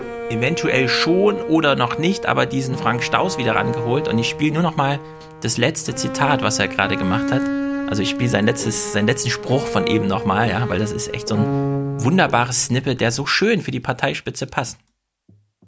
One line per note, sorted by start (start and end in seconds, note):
0.00 2.71 A#3
2.71 5.90 D#3
5.90 6.78 C4
6.78 8.60 C#4
8.62 9.51 G#3
9.51 10.42 A#3
10.44 11.34 G#3
11.34 12.25 C#3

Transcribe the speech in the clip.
eventuell schon oder noch nicht, aber diesen Frank Staus wieder rangeholt. Und ich spiele nur noch mal das letzte Zitat, was er gerade gemacht hat. Also ich spiele sein letztes, seinen letzten Spruch von eben noch mal, ja, weil das ist echt so ein wunderbares Snippet, der so schön für die Parteispitze passt.